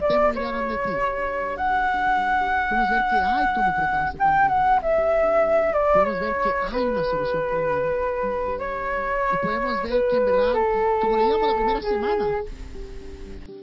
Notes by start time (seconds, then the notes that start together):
0.00 D5
0.35 C#5
1.57 F#5
4.18 G5
4.48 F#5
4.82 E5
5.73 D5
6.05 C#5
6.72 B4
8.59 C#5
9.90 B4
10.53 A4
11.82 G#4